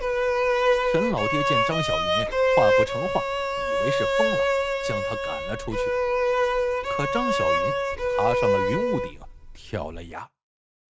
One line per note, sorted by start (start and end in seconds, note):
0.00 1.13 B4
1.17 1.71 C#5
1.71 2.28 D#5
2.31 2.86 C5
2.86 5.69 C#5
5.71 6.83 B4
6.83 7.96 C#5
7.98 9.11 B4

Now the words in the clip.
沈老爹见张小云话不成话，以为是疯了，将他赶了出去。可张小云爬上了云雾顶，跳了崖。